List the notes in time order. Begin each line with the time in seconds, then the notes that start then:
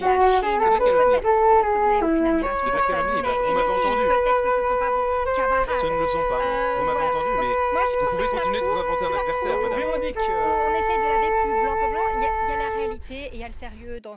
0.00 F#4
0.41 G#4
0.59 A4
0.79 B4
1.23 A4
1.62 G#4
2.01 E4
2.42 C#5
3.23 B4
5.25 C5
5.66 B4
10.15 A4